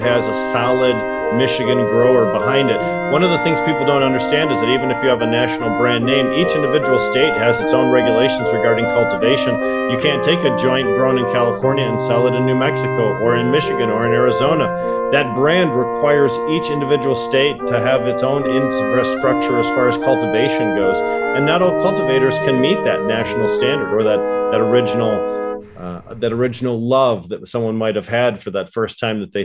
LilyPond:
<<
  \new Staff \with { instrumentName = "trumpet" } { \time 4/4 \tempo 4 = 75 c''2 dis''4 f''4~ | f''2~ f''8 g''8 f''8 dis''8~ | dis''8 f''4 g''4 f''4 dis''8~ | dis''8 d''2 c''4.~ |
c''2~ c''8 d''4.~ | d''2. dis''4 | f''4 g''4 f''4 dis''4~ | dis''4 b'8 ais'8 gis'2 | }
  \new Staff \with { instrumentName = "horn" } { \time 4/4 g'2 c''2 | ais'2.~ ais'8 c''8~ | c''4 ais'4 dis''8 c''8 d''4 | c''4. b'4 g'4.~ |
g'8 a'8 ais'8 c''4. ais'4~ | ais'2 d''4 c''4 | ais'2 gis'4 g'4 | ais'4 gis'4 dis'2 | }
  \new Staff \with { instrumentName = "trombone" } { \time 4/4 dis'1 | d'4 dis'8 f'8 d'8 dis'8 f'8 g'8~ | g'8 f'8 d'8 dis'4. d'8 dis'8 | g'8 gis'8 d'8 g'8 f'8 dis'4.~ |
dis'8 f'2.~ f'8~ | f'2 g'2 | f'4 dis'4. d'8 dis'4~ | dis'4. cis'8 b2 | }
  \new Staff \with { instrumentName = "tuba" } { \time 4/4 c'4. ais8 gis8 g8 gis8 f8 | ais4 c'8 d'8 ais8 dis'8 d'8 c'8 | ais8 gis8 ais8 dis'8 c'8 a8 b8 c'8~ | c'8 f4 g4 c4.~ |
c8 f8 g8 a8 f8 ais4.~ | ais2 b4 c'4 | d'4 dis'4 ais4 dis4 | g4 gis2. | }
>>